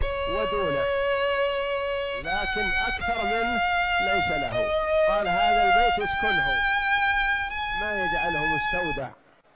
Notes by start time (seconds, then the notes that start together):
0.01 C#5
2.24 F#5
3.00 F5
4.51 D#5
5.25 F5
6.00 G5
7.50 G#5